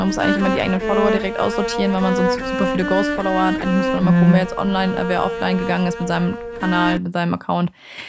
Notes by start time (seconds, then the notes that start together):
0.00 D#4
0.20 D4
0.40 C4
0.60 A#3
0.80 A3
1.20 A#3
1.99 B3
2.39 C4
2.80 D4
3.20 D#4
3.62 C4
4.01 F3
4.41 A#3
6.61 D#4